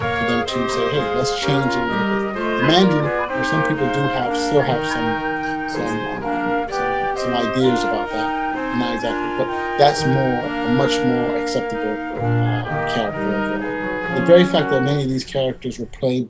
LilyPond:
<<
  \new Staff \with { instrumentName = "flute" } { \time 4/4 \tempo 4 = 128 f''4 dis''4 f''2 | dis''2 d''4 c''4 | f''2 g''2~ | g''16 gis''4 f''4 g''4 dis''8.~ |
dis''16 f''4 g''4 gis''4.~ gis''16~ | gis''16 g''2 f''4.~ f''16~ | f''2. dis''4~ | dis''4 b'4 cis''4 ais'4 | }
  \new Staff \with { instrumentName = "oboe" } { \time 4/4 cis''4 c''2 ais'4~ | ais'4 c''4 ais'8 gis'8 g'4 | c''4 ais'2.~ | ais'16 c''4 ais'4 d''4 c''8.~ |
c''16 ais'2 c''4 ais'8.~ | ais'1~ | ais'2~ ais'8 gis'8 g'4 | ais'4 gis'2 fis'4 | }
  \new Staff \with { instrumentName = "clarinet" } { \time 4/4 ais'8 gis'8 g'4 gis'4 g'8 f'8 | g'4 f'2 dis'4~ | dis'4 d'4 dis'2~ | dis'4~ dis'16 d'4 g'4.~ g'16~ |
g'16 f'4 dis'2 f'8.~ | f'4~ f'16 dis'4 d'4.~ d'16~ | d'4 dis'4 d'4 ais4 | dis'2 cis'2 | }
  \new Staff \with { instrumentName = "double bass" } { \time 4/4 ais4 c'8 ais8 gis4 cis'4 | g4 a4 ais8 b8 c'8 ais8 | gis4 ais4 dis2~ | dis16 gis4 ais4 b4 c'8.~ |
c'16 d'4 dis'4 c'4 d'8.~ | d'16 dis'4 dis4 ais4.~ ais16~ | ais2 ais,4 dis4 | g4 gis8 fis8 f4 fis4 | }
>>